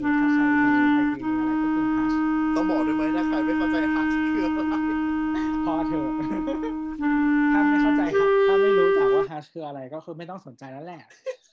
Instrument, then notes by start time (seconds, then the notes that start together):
clarinet
0.00 D4
1.19 D#4
6.98 D4
8.10 G4